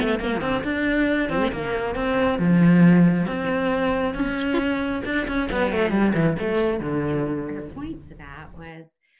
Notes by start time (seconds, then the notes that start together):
0.00 A3
0.19 A#3
0.41 C4
0.63 D4
1.29 C4
1.51 A#3
1.95 C4
2.38 F3
3.26 C4
4.14 C#4
5.04 D4
5.27 C#4
5.51 B3
5.71 A3
5.90 G3
6.14 E3
6.39 A3
6.80 D3